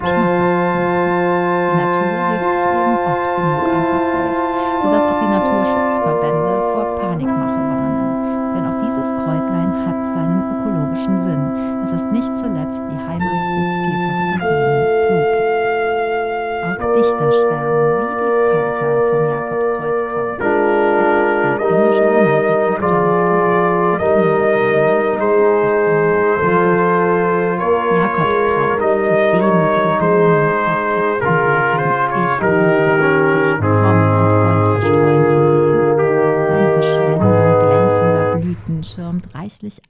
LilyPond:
<<
  \new Staff \with { instrumentName = "trumpet" } { \time 4/4 \tempo 4 = 50 a''1~ | a''4 g''2.~ | g''2. a''4 | f''2 d''2~ |
d''4 ais'4 dis''4 d''4 | dis''4 c''2 cis''4 | dis''8 cis''8 c''4 ais'8 c''16 cis''16 ais'4 | gis'2 g'4 gis'4 | }
  \new Staff \with { instrumentName = "horn" } { \time 4/4 c''1 | d''2 c''2~ | c''1~ | c''2 ais'2~ |
ais'4 f'4 ais'4 gis'4 | ais'4 gis'4 a'4 ais'4~ | ais'4 gis'2 g'4 | dis'4 f'4 dis'2 | }
  \new Staff \with { instrumentName = "trombone" } { \time 4/4 f'1~ | f'2 e'2~ | e'2. f'4~ | f'1~ |
f'4 d'4 dis'4 f'4 | dis'2 f'2 | dis'2 f'4 dis'8 cis'8 | c'4 ais2 b4 | }
  \new Staff \with { instrumentName = "tuba" } { \time 4/4 f2 f'4 e'4 | d'8 c'8 ais4 c'2~ | c'2. f4 | a2 ais2~ |
ais4 gis4 g4 f4 | g4 gis4 f4 ais8 gis8 | g4 gis4 cis4 dis4 | gis,4 d4 dis4 gis,4 | }
>>